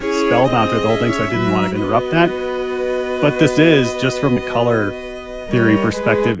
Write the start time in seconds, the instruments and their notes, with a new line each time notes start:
0.00 cello C#4, viola E4, violin G#4 C#5
0.44 cello C4, viola G#4, violin D#5
0.87 cello C#4, violin E5
1.08 violin C#5
1.29 cello F#3, viola F#4, violin B4
1.53 violin A#4
1.73 cello B3, violin B4 D#5
5.47 cello G3, viola A#4, violin C#5
5.90 cello G#3, viola G#4, violin B4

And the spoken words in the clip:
spellbound through the whole thing. So I didn't want to interrupt that. But this is just from a color theory perspective,